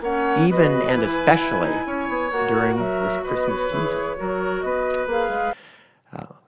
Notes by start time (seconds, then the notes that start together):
0.00 A#3 C#4 C#5 F#5
0.47 B3 F#4 B4 D#5
0.91 E3 E4 G#5
1.38 E4
1.62 D#4
1.85 C#4 C#5
2.08 B3
2.31 A#3 F#4 F#5
2.75 F#3 A#4 E5
3.23 B3 B4 D#5
3.47 C#5
3.69 E3 G#4
4.17 F#3 F#4 A#4
4.60 B3 B4 D#5
5.06 A#3 G#4 F5
5.28 G#3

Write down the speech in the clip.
even and especially during this Christmas season. Uh,